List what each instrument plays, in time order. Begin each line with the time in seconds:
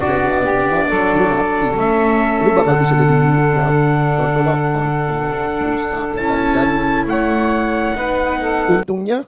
0.00 double bass B3, viola D4, saxophone F#4, trumpet D5
0.42 saxophone G4
0.87 double bass F#3, saxophone A4
1.76 double bass A3, viola C#4, trumpet E5
2.65 double bass D3, viola D4, trumpet F#5
5.29 double bass D4
6.16 double bass C#4, viola E4, trumpet A5
7.05 double bass A3, saxophone C#5, trumpet F#5
7.94 double bass B3, viola D#4, saxophone B4
8.40 saxophone A4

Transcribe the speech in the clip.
adanya agama lu nothing. Lu bakal bisa jadi ya contoh lah koruptor perusak ya kan? Dan untungnya